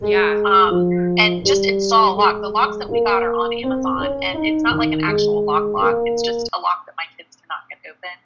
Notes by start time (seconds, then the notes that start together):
0.01 G#3
0.70 F3
1.44 G3
2.15 G#3
2.91 A#3
3.63 C4
4.00 C#4
4.33 D#4
4.70 D#3
5.06 G#3
5.81 A#3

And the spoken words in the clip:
Yeah. Um, and just install a lock. The locks that we got are on Amazon, and it's not like an actual lock lock. It's just a lock that my kids cannot get open.